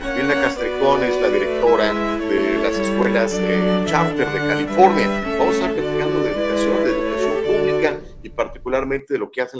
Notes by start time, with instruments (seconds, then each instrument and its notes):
0.00 cello A#3, viola C#4, violin C#5 F#5
0.54 cello B3, viola F#4, violin B4 D5
1.38 cello A3
1.64 cello G#3, viola E4, violin E5
2.18 cello A3, violin A4 C#5
2.75 cello G3
3.30 cello F#3, viola D4, violin D5
3.85 cello E3, violin E5
4.13 cello D3, violin F#5
4.66 cello G3, violin B4 E5
5.22 cello A3, viola C#4, violin A4
5.75 cello D3, viola F#4
5.81 violin D5
6.33 cello G#3, viola E4, violin B4
6.86 cello A3, violin C#5
7.16 viola F#4, violin A4
7.31 viola G4
7.43 cello D3, viola F#4, violin D5